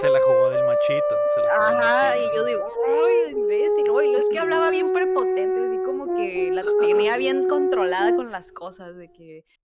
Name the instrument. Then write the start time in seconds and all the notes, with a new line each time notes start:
horn
0.00 C5
0.52 D5
2.74 A#4
3.32 G#4
4.39 F#4
6.04 F4
6.34 F#4
6.62 G#4
7.15 F#4
7.98 F4